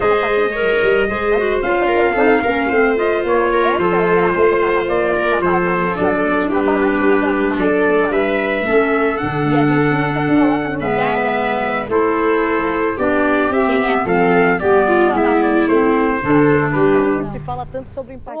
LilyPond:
<<
  \new Staff \with { instrumentName = "trumpet" } { \time 4/4 \tempo 4 = 111 dis''2. f''4~ | f''4. dis''8 cis''4 c''4~ | c''4 d''4 c''4 d''4 | b'2 d''4 e''4~ |
e''4 fis''2. | e''2 c''2 | d''4 e''4 f''4 d''4 | e''8 d''8 c''2 b'4 | }
  \new Staff \with { instrumentName = "viola" } { \time 4/4 c''4 cis''4 c''4. ais'8 | a'8 ais'8 c''4. ais'8 a'4 | c''4. ais'8 a'2 | g'2 a'4 b'4 |
a'1 | b'2 a'2 | g'2 a'4 g'8 f'8 | e'2 a'4 g'4 | }
  \new Staff \with { instrumentName = "clarinet" } { \time 4/4 gis'4 ais'4 gis'8 fis'8 f'4 | dis'8 cis'8 c'8 f'2~ f'8~ | f'2. d'4~ | d'1 |
cis'4 d'2. | b2 e'2 | d'4 c'8 b8 c'4 b4~ | b4 c'4 d'2 | }
  \new Staff \with { instrumentName = "tuba" } { \time 4/4 gis4. g8 gis4 cis'4 | c'8 ais8 a4 ais4 f4 | a4 ais4 f4 fis4 | g2 fis4 g4 |
a4 d2 d'4 | gis2 a2 | b4 c'4 f4 g4 | gis4 a4 d4 g4 | }
>>